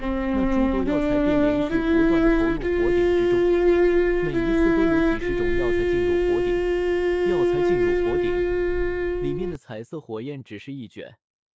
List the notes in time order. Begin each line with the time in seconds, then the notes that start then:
0.00 C4
0.86 D4
1.70 E4
2.62 F4
4.32 E4
5.20 F4